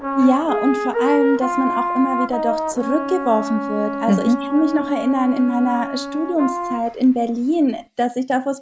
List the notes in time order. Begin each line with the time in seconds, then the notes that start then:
0.00 C#4
0.48 G#4
0.93 A#4
1.40 F4
2.30 D#4
2.76 C#4
6.38 F4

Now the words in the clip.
Ja, und vor allem, dass man auch immer wieder doch zurückgeworfen wird. Also mhm. ich kann mich noch erinnern, in meiner Studiumszeit in Berlin, dass ich da vor das